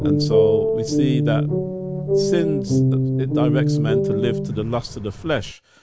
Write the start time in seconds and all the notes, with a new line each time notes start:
0.00 D3
0.29 A3
0.88 D3
1.49 F#3
2.07 G3
2.68 C3
3.28 D3
3.87 G3